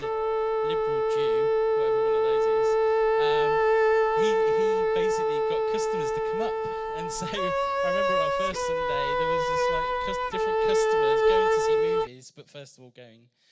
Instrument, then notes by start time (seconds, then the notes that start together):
violin
0.00 A4
7.35 C#5
8.54 B4
10.30 A4